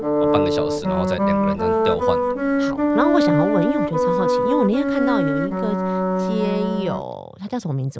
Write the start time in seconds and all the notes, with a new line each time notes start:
0.00 D3
0.83 F#3
1.17 G3
1.57 A3
1.98 B3
2.34 C#4
2.76 D4
3.91 B3
4.71 C#4
5.50 F#3